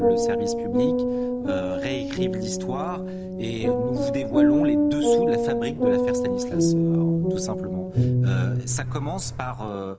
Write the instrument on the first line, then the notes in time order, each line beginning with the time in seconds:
tuba
0.00 A#3
0.72 B3
1.44 C#4
2.15 F#3
3.63 B3
3.95 C#4
4.33 D4
5.03 A#3
5.79 B3
6.52 E3
7.22 F#3
7.96 B2